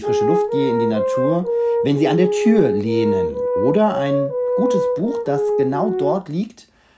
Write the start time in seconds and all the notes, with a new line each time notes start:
0.02 G#4
0.48 A#4
0.93 C5
1.43 A#4
1.92 G#4
2.84 A#4
3.31 B4
3.84 C#5
4.29 B4
5.02 A#4
5.24 G#4
5.70 F#4